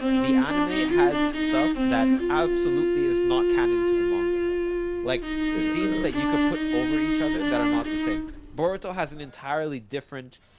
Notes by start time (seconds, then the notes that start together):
0.00 C4
0.48 D4
0.69 D#4
0.90 F4
1.10 D4
1.33 D#4
1.75 C4
2.19 F4
5.22 D#4
6.14 D4
6.53 D#4
7.39 D4
7.84 D#4